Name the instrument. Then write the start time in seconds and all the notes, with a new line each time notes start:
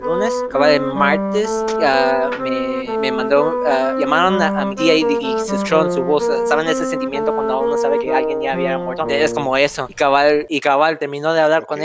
bassoon
0.00 B3
0.52 C4
0.94 G3
1.42 A3
1.89 B3
2.37 C4
2.86 A3
3.32 B3
3.79 C4
4.27 G3
4.76 C4
4.99 A#3
5.21 A3
5.46 G3
5.69 F3
6.18 A#3
6.63 C4
7.12 A3
7.57 A#3
8.04 D#3
8.51 F3
9.01 A#2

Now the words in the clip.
lunes, cabal el martes, ah, me, me mandó, ah, llamaron a, a mi tía y, y se escuchó en su voz, ¿saben ese sentimiento cuando uno sabe que alguien ya había muerto? Es como eso, y cabal, y cabal terminó de hablar con Ok.